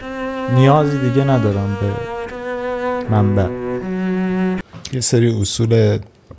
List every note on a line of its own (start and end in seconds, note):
0.00 0.76 C4
0.76 1.52 C#4
1.52 2.29 A#3
2.29 3.05 B3
3.05 3.81 B2
3.81 4.58 F#3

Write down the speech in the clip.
نیازی دیگه ندارم به منبع. یه سری اصول